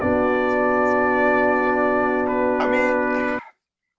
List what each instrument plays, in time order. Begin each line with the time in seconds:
0.00 tuba B3, trombone D4, horn F#4, trumpet D5
2.27 trumpet B4